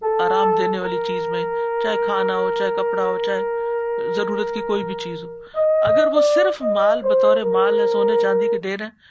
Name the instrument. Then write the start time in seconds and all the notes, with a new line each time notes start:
horn
0.01 A4
0.81 A#4
5.54 D#5
6.14 D5
6.60 D#5
7.02 C5
7.42 A#4